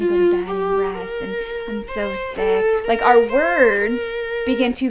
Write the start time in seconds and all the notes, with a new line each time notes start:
0.00 F4
0.46 G4
0.93 A#4
1.88 C5
2.36 A4
2.83 A#4
3.29 C5
3.79 A#4